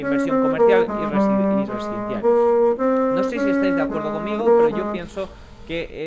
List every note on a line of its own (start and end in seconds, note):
0.00 0.28 C#4
0.28 0.55 C4
0.57 0.85 A#3
0.87 1.12 G#3
1.12 1.66 G3
1.66 2.21 G#3
2.21 2.76 A#3
2.77 3.32 C4
3.34 3.89 C#4
3.89 4.44 G#3
4.44 4.69 A#3
4.69 4.97 G#3